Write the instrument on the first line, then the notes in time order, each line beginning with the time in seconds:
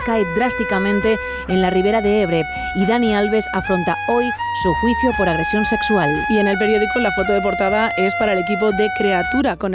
trumpet
0.00 B4
1.49 F#5
3.64 G#5
4.38 A#5
5.09 G#5
6.53 F#5
7.25 F5
8.70 F#5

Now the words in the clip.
cae drásticamente en la ribera de Ebre y Dani Alves afronta hoy su juicio por agresión sexual. Y en el periódico la foto de portada es para el equipo de Con